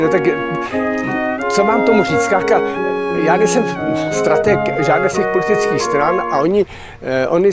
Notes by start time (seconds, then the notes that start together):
0.00 A#3 C#4 F#4 C#5
0.34 F4
0.70 C4 D#4 G#4 D#5
1.06 F#4
1.36 C#4 F4 G#4 F5
1.70 C4 D#4
2.06 A#3 C#4 A#4
2.40 G#3 F#5
2.72 F#3 G#4 G#5
3.08 F3
3.75 D#3 D#5 F#5
4.10 G#3 C4
4.27 A#3
4.45 C#3 G#3 F5
4.78 G#4 C#5
5.11 F#3 F#4 A#4 D#5
5.48 G#3
5.79 A#3 F4 C#5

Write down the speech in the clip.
no tak co mám tomu říct? Zkrátka, já nejsem strateg žádné z těch politických stran a oni, eh, oni